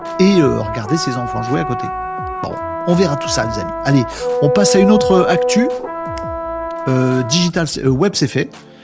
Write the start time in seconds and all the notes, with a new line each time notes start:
0.00 E4
0.86 F#4
2.48 E4
4.16 B3
5.84 E4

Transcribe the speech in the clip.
Et regarder ses enfants jouer à côté. Bon, on verra tout ça, les amis. Allez, on passe à une autre actu. Euh, digital, euh, web, c'est fait.